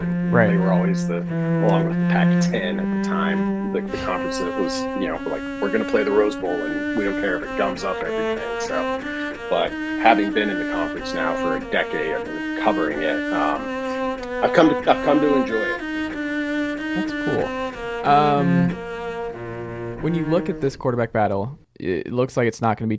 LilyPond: \new Staff \with { instrumentName = "cello" } { \time 4/4 \tempo 4 = 93 f2 e4 f4 | g2 c'2 | cis'2 d'4. c'8 | ais8 a8 ais8 c'8 d'8 ais8 dis'4 |
d'4 c'4 ais4 dis'4 | d'4 c'4 b4 c'4 | f'8 dis'8 d'4 dis'8 d'8 c'8 ais8 | gis8 f8 ais4 ais,4 dis4 | }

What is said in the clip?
And right. they were always the, along with the Pac 10 at the time, the, the conference that was, you know, like, we're going to play the Rose Bowl and we don't care if it gums up everything. So, but having been in the conference now for a decade and covering it, um, I've come to, I've come to enjoy it. That's cool. Um, when you look at this quarterback battle, it looks like it's not going to be